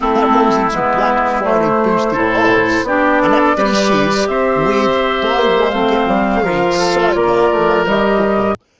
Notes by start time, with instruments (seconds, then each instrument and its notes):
0.00 bassoon A3, clarinet C4, oboe E4, flute A4
0.71 bassoon G#3, clarinet B3, flute B4
1.43 clarinet A3, bassoon A3, flute C5
2.12 bassoon A2, clarinet E4, oboe A4
2.83 bassoon B3, clarinet D4, oboe G4, flute D5
3.22 oboe A4
3.56 bassoon G3, clarinet G4, oboe B4
4.27 bassoon C4, oboe C5, flute E5
5.35 bassoon A#3
5.70 bassoon A3, clarinet C4, flute F5
6.07 bassoon G3
6.42 bassoon F3, clarinet F4, oboe A#4
6.78 oboe A4
7.14 bassoon A#3, oboe A#4, flute D5
7.51 bassoon A3
7.85 bassoon G3, clarinet G4, flute D#5